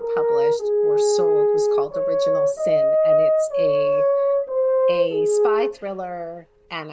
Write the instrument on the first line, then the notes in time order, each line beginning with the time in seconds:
horn
0.00 A#4
0.59 G#4
1.91 C#5
2.56 D#5
3.50 C#5
4.47 C5
5.10 G#4